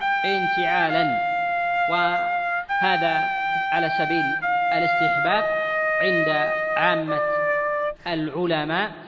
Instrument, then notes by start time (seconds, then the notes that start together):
trumpet
0.00 G5
0.89 F5
2.68 G5
4.42 F5
5.28 D#5
7.07 D5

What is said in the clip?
انتعالا. وهذا على سبيل الاستحباب عند عامة العلماء